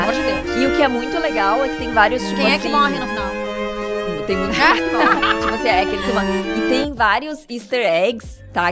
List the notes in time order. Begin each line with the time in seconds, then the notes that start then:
0.00 C4 D#4 C5 G#5
0.41 D4 F4 A#4 F5
0.85 D#4 G5
2.18 G3 A#5
2.56 G#3 C5 G#5
3.43 G#4 D#5
4.28 C#4 C#5 E5
4.50 D#4 E4 F#5
4.72 E4 B4 G#5
5.15 A3 C#5 A5
5.56 D4 F#4 D5
6.00 G3 G4 A#5
6.23 F#4
6.42 A3 E4 G5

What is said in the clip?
amor de Deus. E o que é muito legal é que tem vários, tipo Quem é assim... que morre no final? Tem muitas pessoas que morrem. tipo assim, é aquele que... Uma... E tem vários easter eggs, tá?